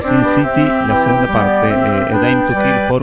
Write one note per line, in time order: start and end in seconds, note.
0.00 0.22 C4
0.00 0.45 D4
0.00 2.49 G4
0.00 0.42 D5
0.22 0.43 B3
0.42 0.85 C4
0.42 1.30 C4
0.42 0.84 E5
0.84 1.27 E3
0.84 1.26 G5
1.27 1.67 G3
1.27 1.70 B3
1.27 1.69 D5
1.67 2.09 C4
1.67 2.08 C4
1.67 2.10 E5
2.08 2.53 B3
2.08 2.50 D4
2.08 2.91 G5
2.49 2.91 G3
2.49 2.91 D5
2.55 2.91 B4